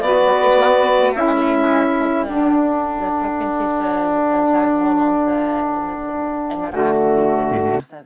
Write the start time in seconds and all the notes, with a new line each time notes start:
0.00 B3 F#4 B4 D5
1.14 C#4 E4 A4 E5
2.25 D4 F#5
6.69 D3 A3 F#4